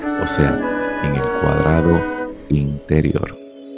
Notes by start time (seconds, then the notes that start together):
0.00 D4 A4 F#5
0.27 C#4
0.59 B3 B4 G#5
1.13 A#3 C#4 C#5 F#5
1.72 B3 D#4 B4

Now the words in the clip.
o sea, en el cuadrado interior.